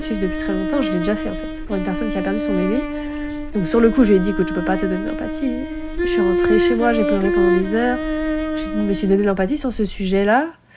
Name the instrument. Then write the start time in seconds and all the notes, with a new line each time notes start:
viola
0.00 D#4
1.70 D4
3.52 D#4
5.98 F4
6.79 D4
7.21 F4
7.63 D#4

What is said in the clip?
suivent depuis très longtemps, je l'ai déjà fait en fait, pour une personne qui a perdu son bébé. Donc sur le coup, je lui ai dit écoute, je peux pas te donner d'empathie. Je suis rentrée chez moi, j'ai pleuré pendant des heures, je me suis donné l'empathie sur ce sujet-là,